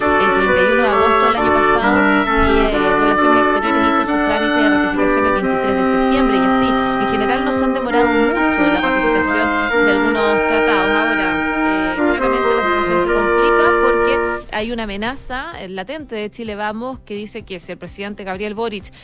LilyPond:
<<
  \new Staff \with { instrumentName = "oboe" } { \time 4/4 \tempo 4 = 133 d''2 e''4 d''4 | e''2 d''2 | e''4 fis''2 d''4 | dis''1~ |
dis''4. f''4 g''4.~ | g''8 f''2 g''4.~ | g''2~ g''8 f''8 dis''4~ | dis''4 d''2. | }
  \new Staff \with { instrumentName = "trumpet" } { \time 4/4 a'4 b'4 cis''4 a'4 | ais'4 a'8 g'8 fis'4 a'4~ | a'2. g'4~ | g'1~ |
g'4. ais'2 c''8~ | c''4. ais'2~ ais'8~ | ais'2. c''4~ | c''4 ais'2. | }
  \new Staff \with { instrumentName = "clarinet" } { \time 4/4 fis'4. g'4. fis'4 | d'4 cis'4 d'4 fis'4 | e'4 d'2. | c'1~ |
c'4. d'4 dis'4.~ | dis'4. d'4 dis'4.~ | dis'2~ dis'8 f'8 g'4 | f'1 | }
  \new Staff \with { instrumentName = "bassoon" } { \time 4/4 d'8 cis'8 b4 a4 d4 | g4 a4 d4 d'4 | cis'4 d'2 b4 | c'2 c2~ |
c8 c'4 ais4 dis'8 d'8 c'8 | ais8 gis4 ais4 dis4.~ | dis4. dis'4 d'8 c'8 ais8 | gis8 f8 ais2. | }
>>